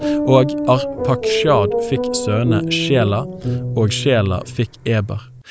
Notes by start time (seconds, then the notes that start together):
0.00 D4
0.72 C#4
0.97 B3
1.21 A3
1.46 G#3
1.69 A#3
1.93 B3
2.45 E3
2.93 F#3
3.43 B2